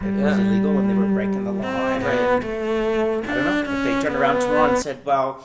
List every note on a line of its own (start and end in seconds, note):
0.01 1.62 G3
1.62 2.00 C4
2.00 2.41 B3
2.42 3.23 A3
3.27 3.65 D4
3.65 4.05 C#4
4.07 4.82 B3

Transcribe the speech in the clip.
it yeah. was illegal, and they were breaking the law. And right. I don't know if they turned around tomorrow and said, "Well,